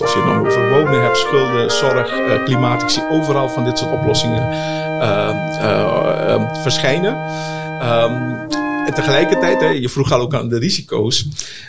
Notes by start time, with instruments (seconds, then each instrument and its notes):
0.00 tuba A#3, trombone F4, horn A#4, trumpet D5
0.43 tuba G3, trombone G4, trumpet D#5
0.82 tuba A3, trombone F4, horn C5, trumpet F5
1.24 tuba A#3, horn A#4, trumpet D5
1.48 trombone G4
1.67 trombone G#4, trumpet A#4, horn D5
2.07 tuba C4, trombone G4, horn C5, trumpet D#5
2.48 tuba D4, trombone F4, horn A#4, trumpet F5
2.94 tuba D#4, trombone D#4, trumpet G5
3.80 tuba D#3
8.11 tuba D#4
8.47 tuba D4, trombone F4, trumpet G#5
8.90 trombone D#4, tuba D#4, trumpet G5
9.33 tuba C4, horn C5, trumpet A5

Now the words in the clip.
Of je dan over wonen hebt, schulden, zorg, uh, klimaat. Ik zie overal van dit soort oplossingen uh, verschijnen. Um, en tegelijkertijd, hè, je vroeg al ook aan de risico's.